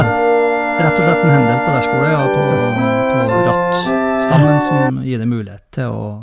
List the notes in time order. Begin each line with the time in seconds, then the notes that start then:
0.00 A#3 D4 A#4 F5
2.18 G3 B4 G5
2.74 C4 E4 C5
3.27 F4 A5
3.34 F3
3.84 C4 G4 E5
4.37 D4 F#4 D5
4.65 C5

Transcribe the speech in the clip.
Rett. Rett og slett en hendel på dashbordet, ja, på, på rattstammen, som gir deg mulighet til å